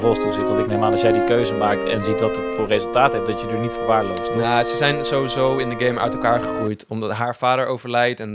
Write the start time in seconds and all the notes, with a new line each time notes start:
0.00 C4 D#4 G#4 D#5
0.36 F#4
0.68 C#4 F4 F5
1.35 G3 A#4 D#5
2.00 A3 C4 C5
2.68 A#3 F4 A#4 D5
6.00 C4 D#4 D#5
6.33 A4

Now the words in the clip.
rolstoel zit. Want ik neem aan als jij die keuze maakt en ziet wat het voor resultaat heeft, dat je er niet verwaarloost, toch? Nou, ze zijn sowieso in de game uit elkaar gegroeid, omdat haar vader overlijdt en